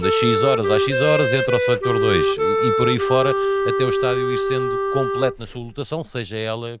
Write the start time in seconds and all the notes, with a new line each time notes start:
0.00 A4
0.62 G4
0.90 C5
1.48 B4
1.80 G4
2.36 A4
2.97 G4